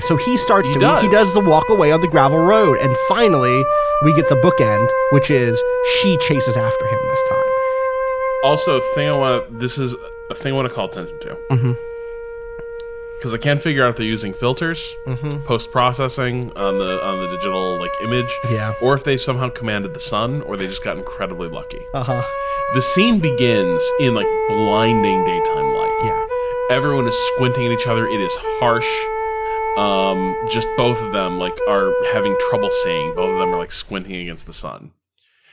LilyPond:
\new Staff \with { instrumentName = "flute" } { \time 4/4 \tempo 4 = 57 b'2 c''4 d''4 | c''4 b'4 c''2~ | c''4 ais'2.~ | ais'2.~ ais'8. b'16 |
cis''2 b'2~ | b'4 cis''4 b'4 a'4~ | a'4 b'2 a'4~ | a'2 b'4. a'8 | }